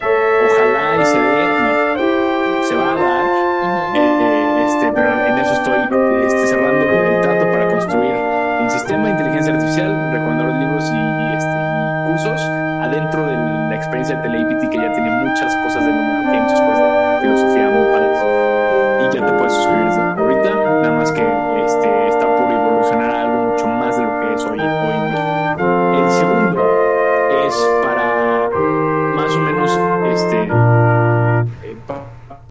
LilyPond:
<<
  \new Staff \with { instrumentName = "trumpet" } { \time 4/4 \tempo 4 = 61 e''4 f''4 g''4 a''4~ | a''4 g''4 dis''2 | f''4 g''2.~ | g''2. f''8 g''8~ |
g''2.~ g''8 f''8~ | f''8 dis''8 f''2.~ | f''4 g''4 f''4 dis''4 | d''4 c''2 ais'4 | }
  \new Staff \with { instrumentName = "horn" } { \time 4/4 cis''4 d''4 c''2 | d''2 c''2 | ais'1~ | ais'1~ |
ais'8 d''4 g'4 c''4 f'8~ | f'8 ais'2.~ ais'8~ | ais'2 a'4 c''4 | ais'2 a'4 f'4 | }
  \new Staff \with { instrumentName = "trombone" } { \time 4/4 a'2 g'4 f'4~ | f'4 d'4 g'4 gis'4 | d'4 dis'2.~ | dis'1~ |
dis'8 d'4 dis'2 d'8~ | d'8 dis'4 d'2~ d'8~ | d'4 dis'8 d'8 c'4 f'4~ | f'4 g'4 f'8 dis'8 d'4 | }
  \new Staff \with { instrumentName = "tuba" } { \time 4/4 a4 d'4 e'4 f'4 | d'4 b4 c'4 f4 | ais4 dis2.~ | dis2~ dis8 dis'4. |
d'8 c'8 b8 c'8 ais8 gis8 g8 gis8 | f8 g8 dis8 ais2~ ais8~ | ais4 dis4 f4 a4 | ais4 dis4 f4 ais,4 | }
>>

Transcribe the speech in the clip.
Ojalá y se dé, no, se va a dar, eh, este, pero en eso estoy este, cerrando el trato para construir un sistema de inteligencia artificial, recomendar libros y, este, y cursos adentro de la experiencia de TeleIPT que ya tiene muchas cosas de numerología y muchas cosas de filosofía muy padres. Y ya te puedes suscribir desde ahorita, nada más que este, está por evolucionar a algo mucho más de lo que es hoy, hoy en día. El segundo es para más o menos este, eh, para,